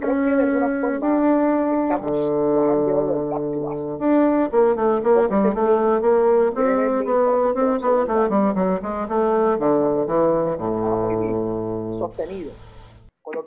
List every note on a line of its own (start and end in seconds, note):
0.00 1.00 C#4
1.00 2.00 D4
2.00 3.98 D3
3.98 4.49 D4
4.51 4.75 A#3
4.75 5.01 A3
5.03 5.28 A#3
5.29 5.54 G3
5.54 6.01 A3
6.01 6.51 A#3
6.55 7.05 C4
7.05 7.54 B3
7.54 7.79 C4
7.81 8.06 B3
8.07 8.29 A3
8.29 8.54 G3
8.55 8.80 F#3
8.82 9.07 G#3
9.08 9.58 A3
9.58 10.06 D3
10.06 10.57 E3
10.57 12.09 A2